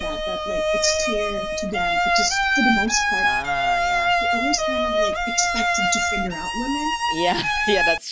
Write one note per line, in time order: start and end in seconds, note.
0.00 1.71 D#5
1.73 2.30 F5
2.30 2.87 G5
2.87 3.44 G#5
3.44 4.58 F5
4.58 5.15 D#5
5.15 6.29 F5
6.30 7.42 A#5
7.42 7.98 G#5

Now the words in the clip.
that, that like it's clear to them because for the most part, Ah, yeah. they always kind of like expected to figure out women. Yeah. Yeah, that's